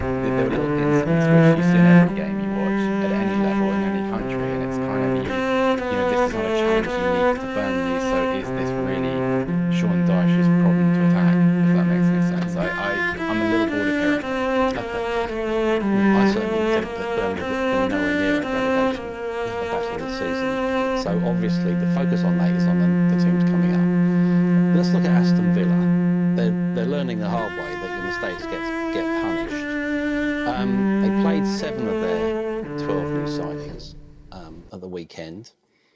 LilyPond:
\new Staff \with { instrumentName = "cello" } { \time 4/4 \tempo 4 = 57 c8 d8 e8 f8 g2 | c4 c'8 b8 a8 b8 c'4 | c4 f2. | f'8 e'8 d'8 c'8 ais8 a8 g8 a8 |
ais8 c'8 d'8 c'8 ais4 c'4 | f1~ | f2 f'4 e'4 | d'4 g4 a4 d4 | }